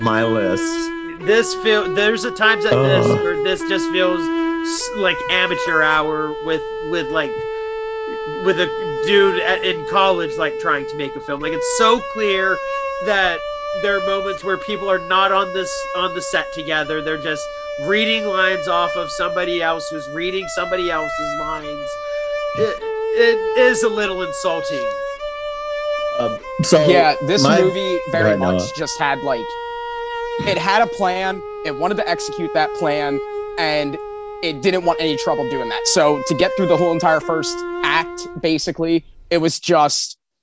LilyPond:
\new Staff \with { instrumentName = "violin" } { \time 4/4 \tempo 4 = 50 e'4 fis'4 gis'4 e'4 | b'4 a'2.~ | a'4. b'8 cis''4 d''4 | cis''2 d''2~ |
d''4 e''4 d''4 a'4 | cis''4 d''4 c''2 | ais'2 gis'2~ | gis'4 ais'4 c''4 f'4 | }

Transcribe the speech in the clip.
my list? This feel there's a times like this where this just feels like amateur hour with with like with a dude at, in college like trying to make a film like it's so clear that there are moments where people are not on this on the set together they're just reading lines off of somebody else who's reading somebody else's lines it, it is a little insulting Um, so, yeah, this my- movie very ahead, much Noah. just had like it had a plan. It wanted to execute that plan, and it didn't want any trouble doing that. So to get through the whole entire first act, basically, it was just